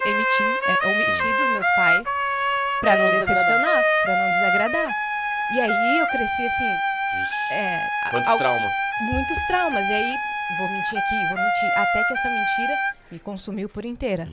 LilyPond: \new Staff \with { instrumentName = "trumpet" } { \time 4/4 \tempo 4 = 148 c''4. cis''8 dis''4 c''4 | f''4 cis''2 dis''4 | f''4 dis''4 f''4. dis''8 | gis''2 f''4 g''4~ |
g''2 gis''2 | g''2 gis''2 | g''4 gis''2 g''4 | f''2 g''2 | }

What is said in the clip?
emitir, é, omitir dos meus pais Pra não, não desagradar. decepcionar, pra não desagradar. E aí eu cresci assim, Vixe. é, Quanto al- trauma. muitos traumas. E aí, vou mentir aqui, vou mentir. Até que essa mentira me consumiu por inteira,